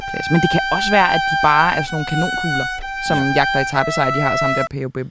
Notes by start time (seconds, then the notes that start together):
0.00 G5
1.86 F#5
2.82 G5
3.73 E5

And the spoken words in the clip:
plads. Men det kan også være, at de bare er sådan nogle kanonkugler, som ja. jagter etappesejre. De har sammen der Peo